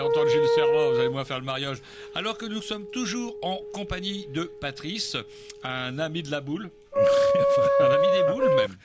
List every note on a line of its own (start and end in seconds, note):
0.00 1.15 A#4
1.16 6.92 G#4
6.92 8.37 C#5
8.38 8.66 C5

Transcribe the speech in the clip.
entendre Gilles Servant, vous allez moi faire le mariage. Alors que nous sommes toujours en compagnie de Patrice, un ami de la boule. un ami des boules, même.